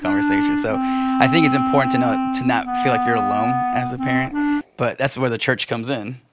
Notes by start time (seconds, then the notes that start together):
0.00 D4
0.68 C4
2.63 B3
3.95 C4
4.31 D4